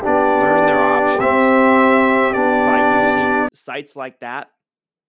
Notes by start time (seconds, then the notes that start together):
0.00 D4 G4 D5
0.06 B3
1.19 C4 E5
2.32 B3 D4 D5